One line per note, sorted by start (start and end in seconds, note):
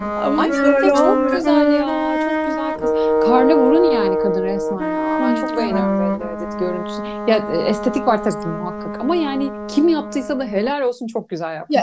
0.00 0.45 G#3
0.46 0.92 C#4
0.93 1.39 C4
1.43 1.86 D4
1.86 2.79 D#4
2.79 4.76 D#3
4.78 5.71 D#4
5.71 6.17 G3
6.17 10.71 G#3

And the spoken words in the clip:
Ama Annem işte de öyle çok olmuyor. güzel ya. Çok güzel kız. Karlı burun yani kadın resmen ya. Ben Hmm, çok evet. beğeniyorum Bella Hadid görüntüsü. Ya e, estetik var tabii ki muhakkak. Ama yani kim yaptıysa da helal olsun çok güzel Ya yapmış.